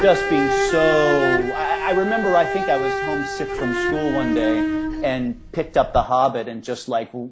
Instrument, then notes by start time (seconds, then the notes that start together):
cello
0.00 G4
0.68 F4
1.41 G4
3.60 F4
3.93 D#4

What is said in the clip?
just being so. I, I remember. I think I was homesick from school one day and picked up The Hobbit and just like